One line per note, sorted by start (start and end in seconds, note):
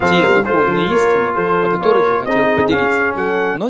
0.00 0.22 F3
0.00 0.44 C4
0.00 0.20 A4
0.00 0.44 F5
0.20 0.45 G3
0.20 0.43 A#4
0.44 0.66 A3
0.44 2.26 F4
0.44 0.89 C5
0.44 0.68 C5
0.66 0.88 F3
0.66 0.90 A4
0.89 1.36 A#3
0.89 1.34 A#4
0.89 1.34 C#5
1.34 1.79 F3
1.34 1.79 A4
1.34 1.80 C5
1.79 2.24 A#3
1.79 2.24 A#4
1.79 2.24 C#5
2.24 2.70 C4
2.24 2.71 D#4
2.24 3.16 G#4
2.24 2.70 D#5
2.70 3.15 C#4
2.70 3.58 C#4
2.70 3.15 F5
3.15 3.58 F#3
3.15 3.58 A4
3.15 3.58 F#5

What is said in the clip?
те духовные истины, о которых я хотел поделиться. Но